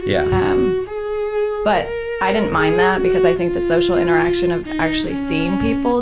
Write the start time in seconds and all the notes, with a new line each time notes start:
0.00 F#4
0.86 G#4
1.71 A#4
2.55 G#4
2.95 F#4
3.37 F4
4.65 D#4
5.09 C#4